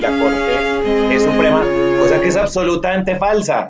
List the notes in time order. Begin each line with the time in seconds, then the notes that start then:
0.00 C#4 G#4 F5
0.83 G#3 C4 D#5
1.60 C#3 F4 C#5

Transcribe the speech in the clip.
la Corte Suprema, cosa que es absolutamente falsa.